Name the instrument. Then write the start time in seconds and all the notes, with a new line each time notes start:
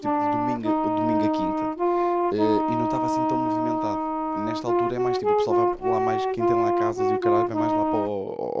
saxophone
0.00 D4
0.61 D#4
1.75 F4
2.33 D#4
4.63 F4
4.92 F#4
5.21 G#4
5.46 F4
5.78 F#4
6.35 F4
6.93 F#4
7.19 F4
7.50 D#4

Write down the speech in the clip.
tipo de domingo, domingo a quinta. Uh, e não estava assim tão movimentado nesta altura é mais tipo, o pessoal vai lá mais, quem tem lá casas e o caralho vai mais lá para o,